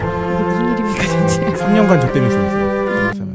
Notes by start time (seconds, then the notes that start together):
0.00 F3 F4 A4 C5
1.01 E3 G4 C5
1.55 F3 G#4 F5
2.07 G3 G4 D5
2.58 B4
2.87 F4